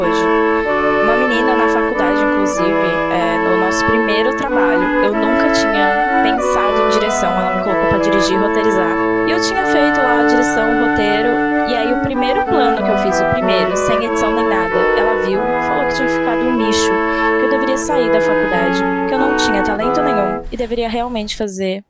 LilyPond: <<
  \new Staff \with { instrumentName = "flute" } { \time 4/4 \tempo 4 = 94 cis''4 d''4 cis''4 d''4~ | d''4 cis''2 b'4 | e''4 fis''4 d''4 e''4~ | e''8 d''8 cis''2 fis''4~ |
fis''2. g''8 fis''8 | e''4. d''8 cis''4 b'4~ | b'2 cis''2 | b'4 a'2 gis'4 | }
  \new Staff \with { instrumentName = "oboe" } { \time 4/4 a'1 | gis'4 a'2 fis'8 gis'8 | a'2 b'2 | a'8 gis'8 a'2.~ |
a'2. g'8 a'8 | b'8 g'8 a'8 b'8 cis''8 a'4. | gis'2 a'2 | gis'2 fis'4 e'4 | }
  \new Staff \with { instrumentName = "clarinet" } { \time 4/4 e'4 fis'4 e'4 d'4 | e'2. d'4 | e'4 d'8 e'8 fis'4 b4 | e'2. d'4~ |
d'2.~ d'8 cis'8 | b4 fis'4 e'4 fis'4 | b4 e'2.~ | e'8 dis'8 cis'4 dis'4 b4 | }
  \new Staff \with { instrumentName = "bassoon" } { \time 4/4 a4 d4 a4 b4 | e4 a2 b4 | cis'4 d'8 cis'8 b8 a8 gis8 fis8 | e4 a4 a,4 d4~ |
d2 d'8 cis'8 b8 a8 | g8 e8 fis8 gis8 a4 dis4 | e2 a2 | e4 fis4 b,4 e4 | }
>>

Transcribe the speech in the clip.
hoje. Uma menina na faculdade, inclusive, é, no nosso primeiro trabalho, eu nunca tinha pensado em direção. Ela me colocou para dirigir e roteirizar. E eu tinha feito lá a direção, o roteiro, E aí, o primeiro plano que eu fiz, o primeiro, sem edição nem nada, ela viu, falou que tinha ficado um lixo, que eu deveria sair da faculdade, que eu não tinha talento nenhum e deveria realmente fazer